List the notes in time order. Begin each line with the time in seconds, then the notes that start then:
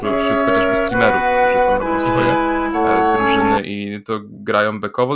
0.00 C#4 G#4 C#5 E5
0.46 A#4
0.89 B3 F#4 B4 F#5
1.79 G#3 E4 B4 G#5
2.72 A3 C#5 F#5
3.17 C#4 G#5
3.40 A5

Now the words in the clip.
wśród chociażby streamerów, którzy tam robią swoje mhm. drużyny i to grają bekowo.